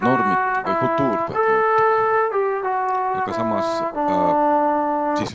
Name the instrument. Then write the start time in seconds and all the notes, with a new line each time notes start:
trombone
0.01 F#4
0.65 E4
1.34 A4
2.31 G4
2.63 F#4
3.29 E4
3.94 D4